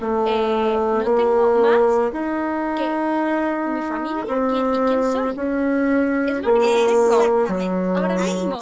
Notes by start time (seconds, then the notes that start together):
0.00 A3
1.04 A#3
2.12 D#4
4.27 C4
5.36 C#4
6.44 A#3
7.48 F#3